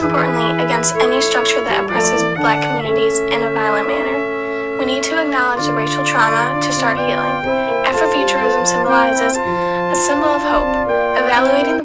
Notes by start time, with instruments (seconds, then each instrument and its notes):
0.00 tuba E3, trombone E4, horn G#4, trumpet B4
0.93 tuba A3, horn A4, trumpet C#5
1.67 tuba G3
1.88 tuba F3, trombone A3, trumpet D5
2.12 tuba E3
2.35 tuba D3, trombone D4, trumpet F#5
2.80 tuba A3, trombone C#4, trumpet E5
5.54 tuba D3, trombone F4, trumpet D5
6.52 tuba D4
6.76 tuba C4
6.94 tuba B3, horn D5, trumpet G5
7.43 tuba C4, trombone E4, horn C5
7.67 tuba A#3
7.92 tuba A3, trombone F4, trumpet A5
8.17 tuba G3
8.39 tuba A3
8.58 tuba F3
8.85 tuba C4, trumpet G5
9.10 trombone E4
9.33 trombone F4, trumpet A5
9.45 tuba F3
9.90 tuba F4
10.18 tuba E4
10.40 tuba D4, horn D5
10.62 tuba C4
10.86 tuba A#3, trumpet G5
11.32 tuba C4, trombone E4, horn C5
11.59 horn A#4